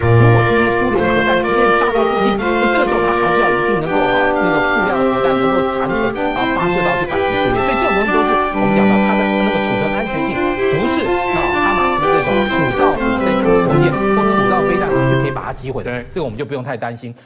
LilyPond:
<<
  \new Staff \with { instrumentName = "oboe" } { \time 4/4 \tempo 4 = 125 d''2 c''4 d''4 | dis''4 f''4 d''2 | g''4 f''4~ f''16 e''4.~ e''16~ | e''16 f''8 g''4 a''4 g''4 a''16~ |
a''4~ a''16 g''2~ g''8.~ | g''2. a''4~ | a''4 g''2 f''8 e''8 | d''8 e''16 f''16 d''2 c''4 | }
  \new Staff \with { instrumentName = "viola" } { \time 4/4 ais'2 c''4 ais'4~ | ais'4 c''4 ais'2 | g'1~ | g'4~ g'16 c''4. b'4 e''16~ |
e''8. d''4 b'2~ b'16~ | b'4 c''2. | d''4. b'8 c''8 g'8 c''8 b'8 | a'8 f'8 g'2. | }
  \new Staff \with { instrumentName = "saxophone" } { \time 4/4 f'1 | g'4 f'2. | d'2~ d'16 c'4.~ c'16~ | c'8. d'8 e'8 f'4 g'4~ g'16~ |
g'8. fis'4 d'2~ d'16~ | d'4 e'8 f'8 g'8 e'8 f'4~ | f'4 g'8 f'8 e'8 d'8 c'4~ | c'4. a8 b4 e'4 | }
  \new Staff \with { instrumentName = "double bass" } { \time 4/4 ais,4 ais4 a4 ais4 | a8 g8 a4 ais2 | b2 c'2~ | c'16 a8 b8 c'8 f8 f'8 e'8 d'8 c'16~ |
c'8. d'4 g2~ g16~ | g4 c'8 d'8 e'8 c'8 f'8 e'8 | d'8 c'8 b8 g8 c'8 b8 a8 g8 | f8 d8 g2 c4 | }
>>